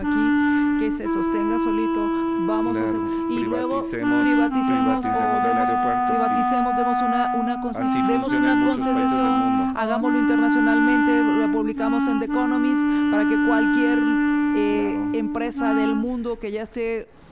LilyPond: \new Staff \with { instrumentName = "clarinet" } { \time 4/4 \tempo 4 = 120 d'2 e'2~ | e'1 | d'4 c'4 b2~ | b2.~ b8 c'8~ |
c'8 d'4 c'2 a8 | d'2.~ d'8 cis'8~ | cis'8 d'2.~ d'8~ | d'2. cis'4 | }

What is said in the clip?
aquí, que se sostenga solito, vamos a hacer... Y luego privaticemos- privaticemos, o el demos, aeropuerto, privaticemos, demos una, una, Así demos una concesión, hagámoslo internacionalmente, la publicamos en The Economist para que cualquier eh, Claro. empresa del mundo que ya esté